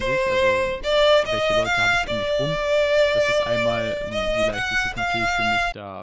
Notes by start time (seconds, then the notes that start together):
0.00 C5
0.83 D5
1.25 D#5
1.64 F5
2.06 D5
4.11 D#5
4.52 F#5
4.97 F5